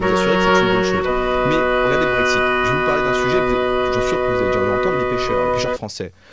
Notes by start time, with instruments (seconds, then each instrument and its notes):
0.00 bassoon F#3, clarinet F#4, oboe A#4, flute C#5
1.04 bassoon B2, oboe B4, flute D#5
5.26 bassoon B3